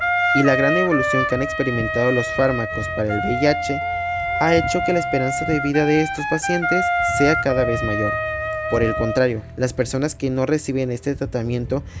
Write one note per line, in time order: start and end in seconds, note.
0.00 0.44 F5
0.44 0.88 D#5
0.90 1.30 D5
1.30 3.06 D#5
3.08 5.73 F5
5.73 6.17 G5
6.17 6.40 G#5
6.41 6.61 G5
6.61 7.48 F5
7.48 9.24 D#5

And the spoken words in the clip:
y la gran evolución que han experimentado los fármacos para el VIH ha hecho que la esperanza de vida de estos pacientes sea cada vez mayor. Por el contrario, las personas que no reciben este tratamiento